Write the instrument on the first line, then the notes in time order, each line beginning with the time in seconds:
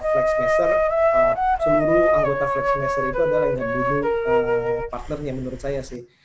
flute
0.00 D#5
0.89 E5
1.35 F#5
1.58 E5
1.80 D#5
2.24 C#5
3.12 B4
3.58 C#5
4.02 A#4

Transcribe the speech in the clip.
flex smasher uh, seluruh anggota flex smasher itu adalah yang membunuh uh, partnernya menurut saya sih.